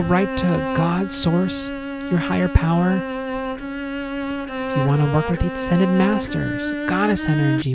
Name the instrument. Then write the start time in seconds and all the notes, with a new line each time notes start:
cello
0.00 C4
0.91 C#4
2.68 C4
3.59 C#4
4.48 C4
4.89 A#3
5.36 C4
6.27 D4
7.16 D#4